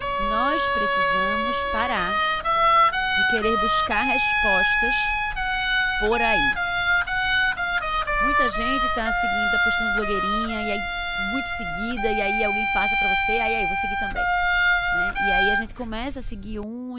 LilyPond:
\new Staff \with { instrumentName = "oboe" } { \time 4/4 \tempo 4 = 123 cis''1 | dis''4 e''4 fis''4 dis''4 | gis''2. fis''4~ | fis''8 gis''4 f''4 fis''4 f''8 |
dis''8 d''4 dis''4 f''4.~ | f''8 dis''4 f''2~ f''8~ | f''8 g''2.~ g''8~ | g''4 f''2 g''4 | }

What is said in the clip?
nós precisamos parar de querer buscar respostas por aí. Muita gente está seguindo, tá buscando blogueirinha e aí muito seguida e aí alguém passa para você, aí aí vou seguir também, né? E aí a gente começa a seguir um